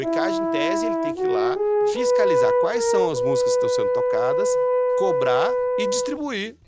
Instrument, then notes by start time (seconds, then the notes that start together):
horn
0.01 E4
1.16 F#4
1.55 G#4
1.95 B4
2.70 A#4
3.12 B4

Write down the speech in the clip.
ECAD, em tese, ele tem que ir lá fiscalizar quais são as músicas que estão sendo tocadas, cobrar e distribuir